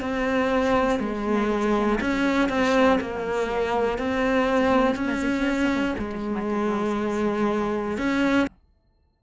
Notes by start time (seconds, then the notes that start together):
0.00 C4
0.99 G#3
2.00 C#4
2.49 C4
3.00 A#3
3.98 C4
4.95 C#4
5.98 G#3
7.98 C#4